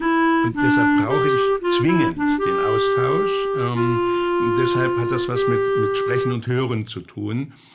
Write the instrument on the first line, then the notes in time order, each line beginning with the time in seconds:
clarinet
0.00 E4
0.54 D4
1.06 G4
1.60 F4
1.85 E4
2.16 D4
2.38 G4
3.73 F4
5.31 G4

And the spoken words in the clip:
Und deshalb brauche ich zwingend den Austausch. Ähm, deshalb hat das was mit, mit Sprechen und Hören zu tun.